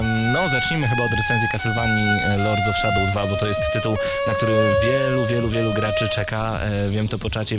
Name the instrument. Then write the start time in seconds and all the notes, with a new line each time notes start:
violin
0.00 F#5
0.80 G#5
1.58 F#5
2.37 F5
3.16 D#5
3.95 C#5
5.51 D#5